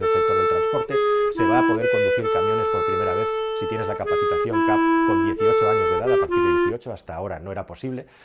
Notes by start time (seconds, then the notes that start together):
0.00 A4
0.87 G#4
1.34 E4
1.79 B4
2.21 A4
4.03 G#4
4.49 E4
5.36 A4
6.04 G4
6.28 F4